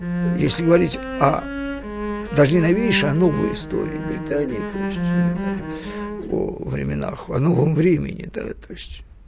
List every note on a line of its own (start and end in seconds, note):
0.00 0.45 F3
0.48 0.92 A#3
0.92 1.37 C4
1.37 1.82 C#4
1.82 2.26 G#3
2.26 2.48 A#3
2.49 2.72 G#3
2.73 3.14 G3
3.14 3.59 G#3
3.59 4.48 D#3
4.50 4.73 G#3
4.73 4.94 G3
4.94 5.36 F3
5.36 5.58 G3
5.59 5.81 D#3
5.84 6.28 G#3